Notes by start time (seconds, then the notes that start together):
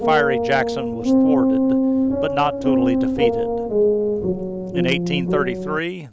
0.00 A#3
1.04 C4
2.10 C#4
2.63 C4
3.17 A#3
3.69 G#3
4.22 F#3
4.73 F3
5.27 F#3